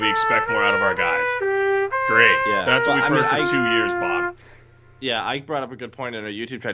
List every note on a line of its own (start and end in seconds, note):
0.00 0.46 A4
0.46 0.95 A#4
0.96 1.41 B4
1.41 1.89 G4
1.91 2.64 C5
2.66 3.14 A#4
3.15 3.38 A4
3.38 4.35 F4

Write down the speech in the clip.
We expect more out of our guys. Great. Yeah. That's what Well, we've I heard mean, for I- two years, Bob. Yeah, Ike brought up a good point in our YouTube chat.